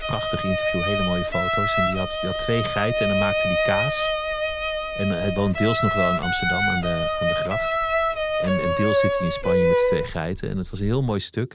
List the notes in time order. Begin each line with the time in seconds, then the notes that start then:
0.00 D#5
1.31 E5
1.94 D#5
5.55 E5
6.22 F#5
6.82 D#5
7.50 E5
8.15 D#5
8.46 C#5
9.42 B4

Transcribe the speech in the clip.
Prachtig interview, hele mooie foto's. En die had, die had twee geiten en dan maakte die kaas. En hij woont deels nog wel in Amsterdam aan de, aan de gracht. En een deel zit hij in Spanje met zijn twee geiten. En het was een heel mooi stuk.